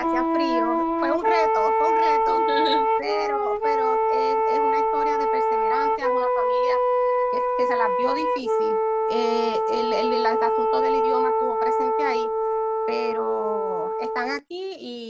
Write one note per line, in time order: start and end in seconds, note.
0.00 1.18 E4
1.21 3.01 A4
3.01 3.58 G#4
3.58 5.98 A4
6.01 8.41 B4
8.42 14.39 A4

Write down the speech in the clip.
hacía frío. Fue un reto, fue un reto, pero, pero es, es, una historia de perseverancia, es una familia que, que se la vio difícil. Eh, el, el, el, asunto del idioma estuvo presente ahí, pero están aquí